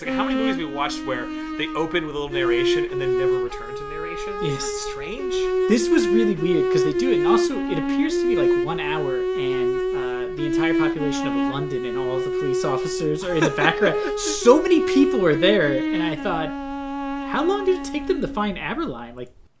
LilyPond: \new Staff \with { instrumentName = "viola" } { \time 4/4 \tempo 4 = 104 c'4 dis'2. | f'4 fis'4 gis'2~ | gis'4 fis'4 f'4 fis'4 | f'4 cis'4 f'4 fis'4~ |
fis'2 e'4 cis'4 | fis'2. gis'4~ | gis'4 fis'4. e'8 dis'4 | cis'1 | }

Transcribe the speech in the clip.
Like how many movies we watched where they open with a little narration and then never return to narration? Yes. strange. This was really weird because they do it, and also it appears to be like one hour, and uh, the entire population of London and all of the police officers are in the background. so many people are there, and I thought, how long did it take them to find Aberline? Like,